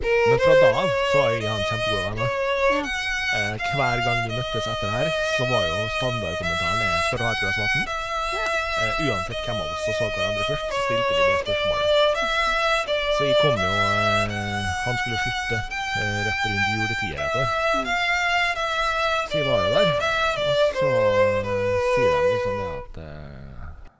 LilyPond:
\new Staff \with { instrumentName = "violin" } { \time 4/4 \tempo 4 = 84 ais'8 c''8 cis''4 dis''4 cis''4 | fis''4 f''4 dis''2~ | dis''4 e''4 fis''4 e''4~ | e''4 dis''2 cis''4 |
d''4 e''4 d''4 e''4 | fis''2 g''2 | e''4 f''4 e''4 d''4 | e''8 d''8 c''4 b'2 | }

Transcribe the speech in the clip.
Men fra da av så var jeg og han kjempegode venner. Ja. Eh, hver gang vi møttes etter det her, så var jo standardkommentaren er 'skal du ha et glass vann'? Ja. Eh, uansett hvem av oss som så hverandre først, så stilte vi det spørsmålet. Så jeg kom jo eh, Han skulle slutte eh, rett rundt juletider et år. Så jeg var jo der, og så eh, sier de liksom det at eh,